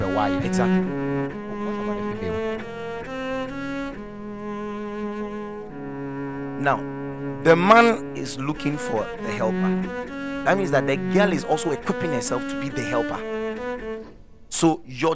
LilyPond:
\new Staff \with { instrumentName = "cello" } { \time 4/4 \tempo 4 = 137 cis'4 fis4 cis4 gis4~ | gis4 a4 ais4 c'4 | cis'4 gis2.~ | gis4 cis2.~ |
cis2.~ cis8 cis'8 | b8 ais8 gis8 fis4 b8 cis'4 | cis4 fis4 ais4 b4 | cis'4 d'4 a4 b8 a8 | }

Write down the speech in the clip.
a wife. Exactly. But what about the female? Now, the man is looking for the helper. That means that the girl is also equipping herself to be the helper. So, your